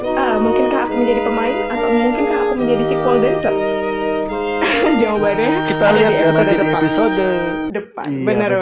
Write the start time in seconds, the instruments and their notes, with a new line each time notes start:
0.00 tuba B3, saxophone D#4, viola F#4, violin D#5
0.44 tuba A#3
0.86 tuba G#3, viola B4, violin F5
1.70 tuba A#3, saxophone D4, viola A#4
2.14 viola G#4
2.57 tuba D#3, saxophone A#3, viola G4, violin D#5
3.44 tuba G3, saxophone D#4, viola A#4
4.28 tuba G#3, viola C5, violin F5
4.72 tuba A#3, saxophone D4, viola A#4
5.14 tuba D#3, saxophone D#4, violin G5
6.86 tuba D#4